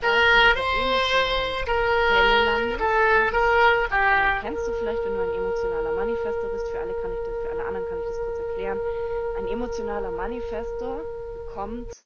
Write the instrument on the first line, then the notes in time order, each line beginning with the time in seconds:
oboe
0.02 A#4
0.55 C5
1.66 A#4
2.79 A4
3.32 A#4
3.90 G4
4.44 A#4